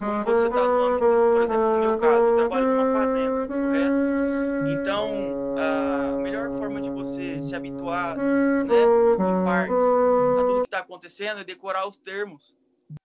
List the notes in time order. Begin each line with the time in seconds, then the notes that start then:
0.00 G#3
0.25 A#3
0.50 B3
0.99 A#3
1.47 A3
2.00 A#3
2.51 C4
3.48 C#4
4.95 C#3
8.15 C#4
8.68 A#3
9.17 F#3
9.66 B3